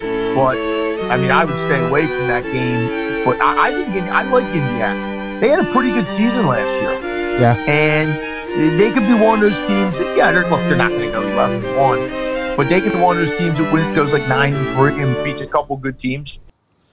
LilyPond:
<<
  \new Staff \with { instrumentName = "violin" } { \time 4/4 \tempo 4 = 124 a'4 cis''4 dis''4 e''4 | g''4 a''4 g''4 fis''4 | g''2.~ g''8 a''8~ | a''8 ais''4 a''4 f''4 g''8~ |
g''4 gis''8 ais''4 gis''4 g''8 | f''8 dis''8 d''8 dis''4 d''4. | c''4 dis''8 f''8 g''4 fis''4 | e''8 fis''16 g''16 fis''4 e''4 d''4 | }
  \new Staff \with { instrumentName = "violin" } { \time 4/4 e'4 a'2 b'4~ | b'4 a'2. | b'2.~ b'8 d''8~ | d''4. c''4 ais'4.~ |
ais'2~ ais'8 c''4 d''8~ | d''8 c''2~ c''8 b'4 | g'4 c''4 ais'8 a'4. | b'4 a'4 g'8 fis'4. | }
  \new Staff \with { instrumentName = "viola" } { \time 4/4 cis'4 e'4 fis'4 g'4 | fis'4 e'2 d'4~ | d'2.~ d'8 f'8~ | f'8 g'2 f'4 dis'8~ |
dis'4. f'4 dis'4 d'8~ | d'8 g'4 gis'8 f'4 d'8 dis'16 f'16 | dis'2 e'4 d'4~ | d'4. b8 cis'4 a4 | }
  \new Staff \with { instrumentName = "cello" } { \time 4/4 a,4 a4 fis4 e4 | b4 cis'2 d'4 | g2.~ g8 d'8~ | d'8 g4 c'4 d'4 dis'8~ |
dis'4. d'4 c'4 b8~ | b8 c'4 f4 d8 g4 | c4 c'4 cis'4 d'4 | g4 a4 a,4 d4 | }
>>